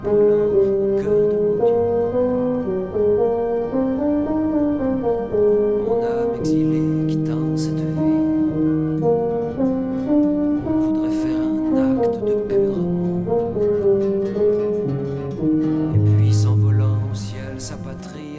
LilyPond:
\new Staff \with { instrumentName = "tuba" } { \time 4/4 \tempo 4 = 113 gis4 g4 gis4 ais4 | b4 fis8 gis8 ais4 c'8 d'8 | dis'8 d'8 c'8 ais8 gis4 ais4 | dis2. dis'4 |
dis4 ais4 c'4 d'4 | dis'2 c'8 ais8 gis8 g8 | f4 ais8 gis8 g4 gis4 | cis4 dis4 gis,2 | }